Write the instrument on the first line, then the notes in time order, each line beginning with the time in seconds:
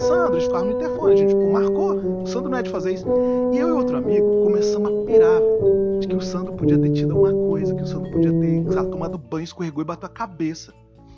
tuba
0.00 B3
1.02 G3
2.02 F#3
3.06 B3
4.03 G#3
5.09 A3
5.60 G3
6.07 F#3
6.62 D3
7.13 G3
7.60 F#3
8.14 E3
8.67 F#3